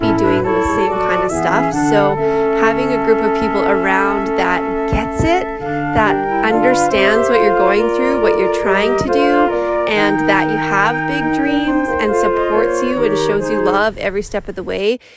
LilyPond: <<
  \new Staff \with { instrumentName = "flute" } { \time 4/4 \tempo 4 = 139 a'8 b'8 cis''4 d''4 e''4 | fis''4 e''2.~ | e''1~ | e''4 f''4 g''4 f''4 |
e''4 f''4 d''2 | dis''4 f''4 d''4 g''4~ | g''1 | f''8 dis''8 cis''2 c''4 | }
  \new Staff \with { instrumentName = "flute" } { \time 4/4 e'4 a'2 gis'4 | a'1~ | a'1~ | a'2 ais'4 a'8 b'8 |
c''2 ais'2~ | ais'4 c''4 ais'2~ | ais'2. c''4~ | c''2 ais'4 gis'4 | }
  \new Staff \with { instrumentName = "clarinet" } { \time 4/4 cis'8 d'8 e'4 fis'4 b8 cis'8 | d'4 cis'2.~ | cis'1~ | cis'4 d'4. e'8 f'4 |
g'4 f'2. | g'4 f'2 dis'4~ | dis'1 | f'2 g'4 dis'4 | }
  \new Staff \with { instrumentName = "tuba" } { \time 4/4 a,4 a8 gis8 fis4 e4 | d4 a2.~ | a1~ | a4 d4 g4 d'4 |
c'8 ais8 a4 ais4 a4 | g4 a4 ais4 dis4~ | dis2 dis'8 d'8 c'8 ais8 | a4 ais4 dis4 gis4 | }
>>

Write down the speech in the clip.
be doing the same kind of stuff. So having a group of people around that gets it, that understands what you're going through, what you're trying to do, and that you have big dreams and supports you and shows you love every step of the way